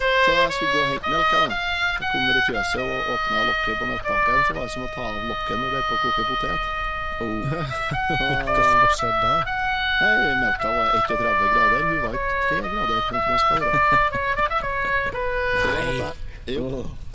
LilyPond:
\new Staff \with { instrumentName = "oboe" } { \time 4/4 \tempo 4 = 119 c''4 cis''4 dis''4 f''4 | fis''4 f''8 dis''2~ dis''8 | d''4 dis''2.~ | dis''2.~ dis''16 e''8 fis''16~ |
fis''8. d''4 e''4 fis''4~ fis''16~ | fis''4 e''4 d''2 | cis''4 dis''4 e''4 d''4 | cis''8 d''16 e''16 cis''4 b'2 | }